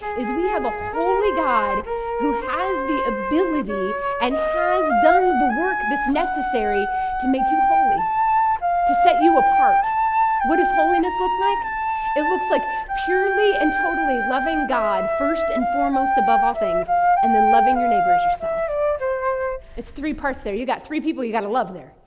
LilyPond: \new Staff \with { instrumentName = "flute" } { \time 4/4 \tempo 4 = 98 gis'4. ais'8 c''4 ais'4 | c''2 cis''4 dis''4 | f''8 fis''8 gis''4 fis''2 | g''4 a''4 f''4 g''4 |
a''4 g''4 ais''4 a''4~ | a''4 g''2. | e''4. f''8 g''4 e''8 f''8 | g''4 f''4 e''8 d''8 c''4 | }